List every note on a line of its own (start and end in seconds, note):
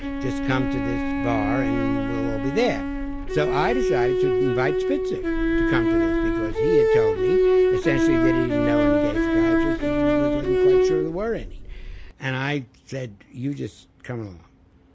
0.00 3.26 C#4
3.28 5.22 F#4
5.22 6.53 E4
6.54 7.15 A4
7.15 7.81 F#4
7.83 8.48 E4
8.49 9.14 D4
9.14 9.79 E4
9.80 10.43 D4
10.43 11.08 F#4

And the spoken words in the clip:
just come to this bar and we'll all be there. So I decided to invite Spitzer to come to this because he had told me essentially that he didn't know any gay psychiatrists and was, wasn't quite sure there were any. And I said, you just come along.